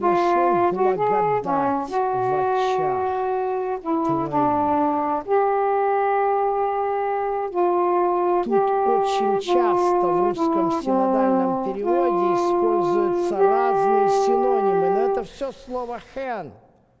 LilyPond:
\new Staff \with { instrumentName = "saxophone" } { \time 4/4 \tempo 4 = 126 f'4. fis'8 gis'4 cis'4 | fis'1 | e'4 d'2 g'4~ | g'2.~ g'8. f'16~ |
f'4.~ f'16 g'2 f'16~ | f'4.~ f'16 e'4 c'4~ c'16~ | c'8. f'2.~ f'16 | g'1 | }